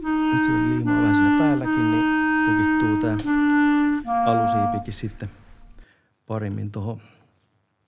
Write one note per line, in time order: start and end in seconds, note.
0.00 0.80 D#4
0.83 1.61 D4
1.61 3.21 D#4
3.21 4.01 D4
4.03 4.83 A#3